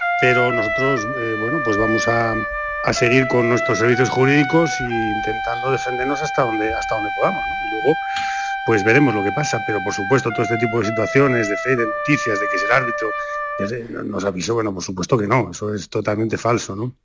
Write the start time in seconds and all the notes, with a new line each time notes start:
0.00 F5
0.49 E5
0.96 D5
2.94 E5
3.90 F#5
4.90 G5
10.28 F5
10.83 E5
11.77 D5